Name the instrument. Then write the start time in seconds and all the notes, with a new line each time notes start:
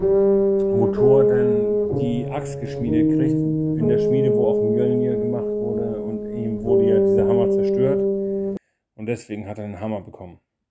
tuba
0.00 G3
0.95 G#3
1.92 C#3
2.86 D#3
3.80 G#3
6.65 G3